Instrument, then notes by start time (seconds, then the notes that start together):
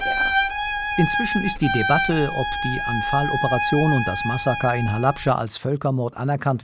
violin
0.00 G5
0.49 G#5
1.61 G5
2.11 G#5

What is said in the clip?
Inzwischen ist die Debatte, ob die Anfal-Operation und das Massaker in Halabja als Völkermord anerkannt